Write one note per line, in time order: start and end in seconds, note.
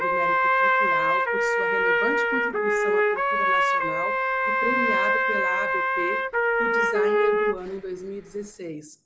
0.00 1.26 C5
1.26 2.52 A#4
2.53 3.16 G#4
3.16 3.79 C#5
3.79 6.32 C5
6.33 6.94 A#4
6.94 7.57 G#4